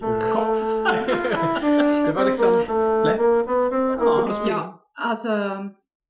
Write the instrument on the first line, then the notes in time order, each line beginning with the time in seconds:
bassoon
0.01 A3
1.05 F4
1.34 E4
1.61 D4
2.16 C4
2.37 A#3
2.67 A3
3.17 A#3
3.46 B3
3.70 C4
3.99 A#3
4.25 G#3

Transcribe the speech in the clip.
ur en kopp. det var liksom lätt. Svårt Ja, att springa. Ja, alltså